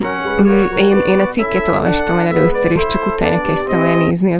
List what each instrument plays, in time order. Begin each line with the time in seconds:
0.00 tuba F#3, trombone C#4, horn A#4, trumpet F#5
0.23 tuba G#3, horn B4
0.44 tuba A#3, trombone F#4, trumpet C#5, horn C#5
0.68 tuba F#3, horn A#4
0.89 tuba B3, horn B4, trumpet D5
1.36 tuba C#4, trombone E4, horn A4, trumpet E5
1.83 tuba D4, trombone D4, trumpet F#5
2.28 tuba G#3, trombone B3, horn B4, trumpet E5
2.53 trumpet D5
2.74 tuba A3, trombone E4, horn A4, trumpet C5
3.20 tuba B3, trombone D4, trumpet D5
3.42 horn G4
3.65 trombone C4, tuba C4, trumpet D#5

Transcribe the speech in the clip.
Mm, én, én a cikket olvastam el először, és csak utána kezdtem el nézni a